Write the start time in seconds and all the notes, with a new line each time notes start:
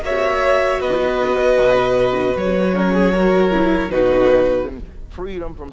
0.00 A#3 F#4 C#5 E5
0.80 B3 B4 D#5
1.58 B2
2.36 F#3 C#5
2.74 C#4 A#4
2.93 G#4
3.13 F#4 A#4
3.50 E4
3.89 B2 D#4 F#4 B4